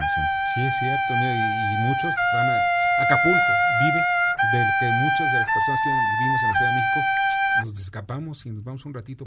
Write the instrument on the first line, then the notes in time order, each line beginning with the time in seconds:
trumpet
0.00 G5
2.16 F5
4.37 G5
5.47 A5
6.54 G5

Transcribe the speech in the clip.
nación? Sí, es cierto, mira, y, y muchos van a Acapulco, vive del que muchas de las personas que vivimos en la Ciudad de México nos escapamos y nos vamos un ratito.